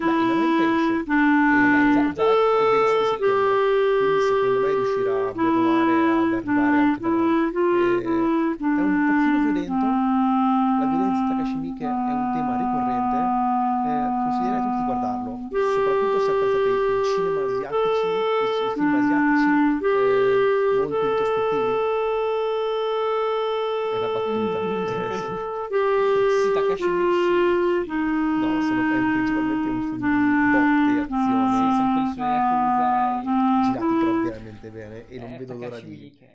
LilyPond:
\new Staff \with { instrumentName = "clarinet" } { \time 4/4 \tempo 4 = 56 e'4 d'4 a'4 g'4~ | g'4 e'4 d'8 e'8 f'8 e'8 | d'4 c'2 b4~ | b2~ b8 g'4.~ |
g'8 a'4 d'4 g'4 a'8~ | a'1 | g'4 f'4 dis'2 | d'4 c'4 b4 c'8 e'8 | }